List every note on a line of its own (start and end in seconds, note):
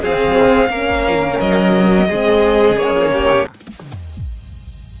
0.00 0.69 C4
0.00 0.70 C4
0.00 0.69 G#4
0.00 1.39 F5
0.69 1.38 A#3
0.69 2.08 C#4
0.69 2.07 A#4
1.39 2.09 F#3
1.39 2.77 D#5
2.07 2.76 G#3
2.07 2.78 C4
2.07 3.10 G#4
2.76 3.45 A#3
2.76 3.47 C#4
2.76 3.46 C#5
3.12 3.46 G4